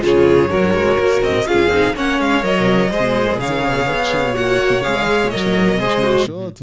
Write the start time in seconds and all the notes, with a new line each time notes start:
0.00 C#3 F4 G#4 C#5
0.49 F#3 F#4 A#4
0.73 G#3
0.98 A#3
1.22 C4 D#5
1.46 C#4 F4 G#4 F5
1.68 C4 D#4
1.95 A#3 C#4 C#5 F#5
2.19 G#3 F5
2.42 F#3 A#4 D#5
2.90 G#3 G#4 C5
3.38 C#3 C#5 F5
3.85 B3
4.33 A#3 F#4 F#5
4.82 G#3 G#4 F5
5.30 F#3 A#4 D#5
5.78 G#3 G#4 C5
6.03 F#4